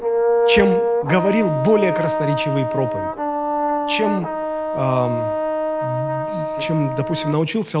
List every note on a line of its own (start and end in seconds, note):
0.00 1.05 A#3
1.09 3.16 D#4
3.16 4.22 D4
4.23 7.36 D#4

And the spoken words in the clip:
чем говорил более красноречивые проповеди, чем, эм, чем, допустим, научился